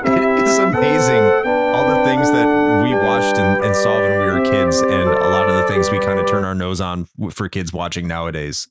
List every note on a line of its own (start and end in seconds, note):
0.00 0.73 C4
0.00 0.73 E4
0.00 0.71 G4
0.00 0.72 E5
0.72 1.09 B3
0.72 1.44 A4
0.72 1.43 C5
0.72 1.43 F#5
1.11 1.43 A3
1.43 1.79 B3
1.43 3.58 D4
1.43 2.15 B4
1.43 2.15 G5
1.84 2.18 C4
2.16 2.87 D4
2.16 2.88 A4
2.16 2.87 F#5
2.87 4.30 G3
2.87 4.31 B4
2.87 3.61 G5
3.59 5.01 G4
3.59 4.32 D5
4.31 5.02 C4
4.31 5.73 C5
4.31 4.67 E5
4.67 6.44 D5
5.02 5.72 F#3
5.02 5.73 A4
5.72 6.43 G3
5.72 6.44 G4
5.72 6.44 B4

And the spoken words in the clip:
It is amazing all the things that we watched and, and saw when we were kids, and a lot of the things we kind of turn our nose on for kids watching nowadays.